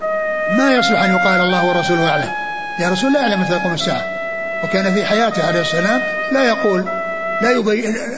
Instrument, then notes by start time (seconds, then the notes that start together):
trumpet
0.00 D#5
0.76 F5
1.49 G5
2.25 G#5
3.79 E5
5.30 D#5
6.85 E5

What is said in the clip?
ما يصلح أن يقال الله ورسوله أعلم. يا رسول لا يعلم متى تقوم الساعة. وكان في حياته عليه السلام لا يقول لا يبين